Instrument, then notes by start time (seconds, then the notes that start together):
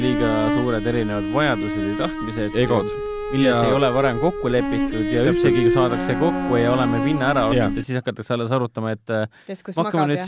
viola
0.00 D4
0.65 D#4
2.61 G#4
4.57 C#4
4.91 D#4
5.24 F4
5.89 C#4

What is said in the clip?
liiga suured erinevad vajadused ja tahtmised. egod. milles Ja- ei ole varem kokku lepitud ja Täpselt. üldsegi, kui saadakse kokku ja oleme pinna ära ostnud Jaa. ja siis hakatakse alles arutama, et äh, kes me hakkame magab nüüd ja.